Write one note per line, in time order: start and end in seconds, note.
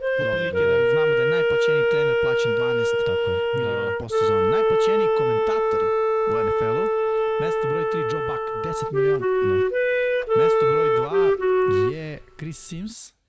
0.00 0.53 C5
0.53 4.04 A#4
4.09 8.93 A4
8.93 9.18 G4
9.18 9.70 F#4
9.70 10.24 B4
10.27 11.08 A4
11.10 11.37 G4
11.37 11.91 F#4